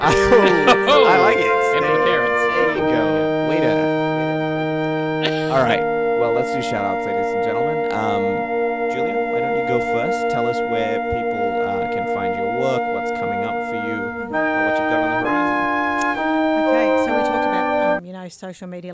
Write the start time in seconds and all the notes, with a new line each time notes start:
0.00 G3 G4 A#4 D5
0.89 A3 F4 C5 F5
1.82 A#3 D5
2.31 A#4
2.74 D#3 D#4 G5
5.53 A#3 D4 F5
14.29 D#4 G5
15.22 D4 F4 G#5
16.15 D#4 G5
16.64 C5
17.07 B3 D4 D5